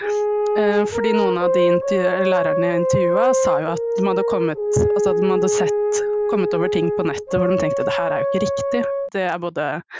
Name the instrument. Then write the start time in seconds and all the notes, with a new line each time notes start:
horn
0.01 G#4
0.92 A#4
1.38 C5
1.81 C#5
2.72 C5
3.64 A#4
4.55 G#4
7.27 C#5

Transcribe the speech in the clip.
Uh, fordi noen av de lærerne jeg intervjua, sa jo at de hadde, kommet, altså de hadde sett, kommet over ting på nettet hvor de tenkte det her er jo ikke riktig. Det er både